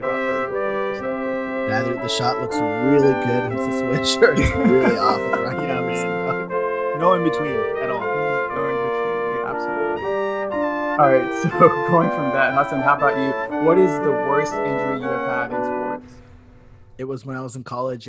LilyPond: <<
  \new Staff \with { instrumentName = "trumpet" } { \time 4/4 \tempo 4 = 120 e''4 d''4 e''2~ | e''4 f''4 g''4 e''4~ | e''4 f''4 e''4 f''4~ | f''4 c''4 d''4. dis''8 |
f''4 d''2 ais'4 | ais''4 a''4 g''4 a''4 | g''2 a''4 fis''8 e''8 | d''4 e''4 fis''4 b'4 | }
  \new Staff \with { instrumentName = "horn" } { \time 4/4 c''4 b'4 c''2 | a'2 g'2~ | g'4 a'4 ais'4 a'4~ | a'4 c''4 ais'2 |
c''4 ais'2 f'4 | d''2 c''8 ais'8 a'4 | d''4 e''4 cis''4 a'4~ | a'4 b'4 cis''4 fis'4 | }
  \new Staff \with { instrumentName = "trombone" } { \time 4/4 g'1 | e'4 d'2 c'4~ | c'1~ | c'4 f'2 g'4 |
f'2. d'4 | g'4 f'4 g'4 f'4~ | f'4 e'8 d'8 e'4 d'4~ | d'2 cis'4 d'4 | }
  \new Staff \with { instrumentName = "tuba" } { \time 4/4 c'4 g4 c'2 | cis'4 d'4 b4 c'4~ | c'4 a4 g4 f4~ | f4 a4 ais4 a8 g8 |
a4 ais2~ ais8 a8 | g4 d'4 e'4 f'4 | b4 cis'4 a4 d'4 | fis4 gis4 ais4 b4 | }
>>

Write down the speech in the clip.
about 30 or 40% per three. And Either the shot looks really good and it's a switch, or it's really off with Ryan Yeah, Anderson, man. dog. No in between at all. Mm, No in between. Yeah, absolutely. All right. So going from that, Hassan, how about you? What is the worst injury you have had in sports? It was when I was in college.